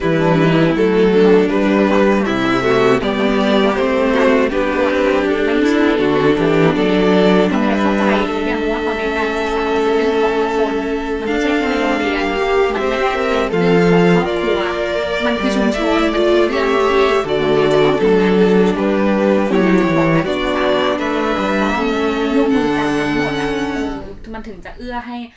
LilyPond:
<<
  \new Staff \with { instrumentName = "violin" } { \time 4/4 \tempo 4 = 80 b'4 a'4 b'4 e''4 | d''4 c''4 b'4 a'4~ | a'4 d''4 e''2~ | e''2. f''4~ |
f''4 e''4 f''4 d''4~ | d''4 e''8 d''8 e''4 d''4 | a'4 b'4 cis''4 d''4 | e''2 fis''2 | }
  \new Staff \with { instrumentName = "violin" } { \time 4/4 e'4. d'4. e'8 fis'8 | g'4. fis'8 g'4. e'8 | fis'8 g'8 a'4 b'4 a'4~ | a'1 |
g'2 f'2 | d''2 cis''4 a'4~ | a'4 g'2 fis'4 | b'4 a'2. | }
  \new Staff \with { instrumentName = "viola" } { \time 4/4 g4 a4 g4. a8 | b4 c'4 d'2~ | d'1 | cis'2. d'4~ |
d'8 g'8 c''8 ais'8 a'4 ais'4~ | ais'4 e'8 f'8 g'4 fis'4 | d'2 e'4 d'4~ | d'4 cis'4 d'4 cis'4 | }
  \new Staff \with { instrumentName = "cello" } { \time 4/4 e4 fis4 g4 c4 | g4 a4 b8 c'8 d'4 | d8 e8 fis4 g4 a4~ | a2. d'8 c'8 |
ais4 c'4 f4 ais4~ | ais8 g8 a2 d4 | fis4 g4 fis8 e8 b4 | a8 g8 a4 d2 | }
>>